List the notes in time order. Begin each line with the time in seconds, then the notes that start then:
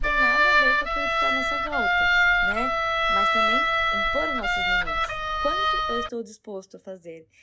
0.03 D5
0.85 E5
1.71 F5
2.55 E5
4.42 F5
4.86 E5
5.08 D#5